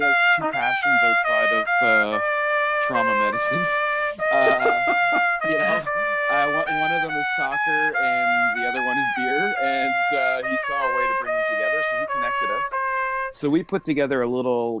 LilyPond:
\new Staff \with { instrumentName = "trumpet" } { \time 4/4 \tempo 4 = 144 f''4 dis'16 f''16 g''8 f''4 dis''4 | f''4 d''2 c''4 | d''2 dis''4 f''4~ | f''4 dis''4 d''2 |
g''4 fis''4 gis''4 f''4~ | f''8 fis''8 gis''4 fis''4 f''4~ | f''4 dis''8 cis''8 c''4 dis''4~ | dis''4 cis''4. c''4. | }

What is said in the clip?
has two passions outside of uh, trauma medicine. Uh, you know, uh, one, of them is soccer and the other one is beer. And uh, he saw a way to bring them together. So he connected us. So we put together a little